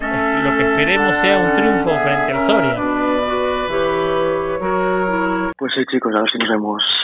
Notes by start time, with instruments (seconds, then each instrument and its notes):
0.00 bassoon A3, clarinet C#4, oboe A4, flute E5
0.92 bassoon D3, clarinet D4, flute F#5
1.41 clarinet C#4
1.85 clarinet B3, oboe G#4, flute E5
2.31 bassoon C#3, clarinet C#4, oboe A#4
2.75 bassoon B2, clarinet D4, oboe B4, flute D5
3.26 clarinet F#4
3.67 bassoon E3, clarinet G4, flute C#5
4.59 bassoon F#3, clarinet F#4, oboe A#4
5.07 clarinet E4